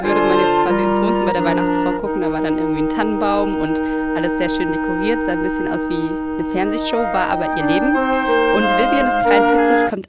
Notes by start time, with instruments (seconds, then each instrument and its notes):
0.00 bassoon D3, clarinet F4, oboe C5, flute G#5
0.34 flute A5
0.66 bassoon G3, oboe A#4, flute A#5
1.34 bassoon F3, clarinet D4
2.00 bassoon D#3, clarinet D#4, flute G5
6.61 bassoon D#4
6.93 flute F5
7.28 flute G5
7.58 bassoon D4
7.93 bassoon C4, oboe C5
8.26 bassoon A#3
8.58 bassoon G#3, flute F5
9.23 bassoon A#3, clarinet D4, oboe A#4
9.56 oboe G#4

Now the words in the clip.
würde man jetzt quasi ins Wohnzimmer der Weihnachtsfrau gucken. Da war dann irgendwie ein Tannenbaum und alles sehr schön dekoriert. Sah ein bisschen aus wie eine Fernsehshow, war aber ihr Leben. Und Vivian ist 43, kommt